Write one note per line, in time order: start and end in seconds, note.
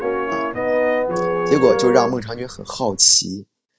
0.00 0.54 A#3
0.00 0.53 C#4
0.00 0.27 F#4
0.00 0.53 C#5
0.27 0.53 E4
0.53 1.58 B3
0.53 1.07 B3
0.53 1.05 D#4
0.53 1.07 D#5
1.08 1.60 F3
1.08 1.60 G#4
1.08 2.15 C#5
1.59 2.14 G3
1.59 2.12 A#3
1.59 2.12 A#4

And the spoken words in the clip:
啊，结果就让孟尝君很好奇。